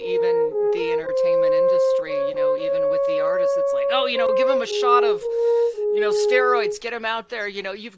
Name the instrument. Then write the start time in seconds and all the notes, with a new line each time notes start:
horn
0.00 A#4
0.51 G#4
0.76 A#4
1.04 C5
2.07 C#5
2.35 C5
2.58 C#5
4.13 C5
4.66 G#4
5.21 A#4
5.73 G#4